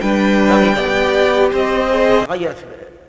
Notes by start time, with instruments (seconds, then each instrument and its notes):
0.00 cello G3, viola D4, violin B4 G5
0.74 cello B3, viola G4, violin D5
1.51 cello C4, violin C5 D#5
1.90 viola G#4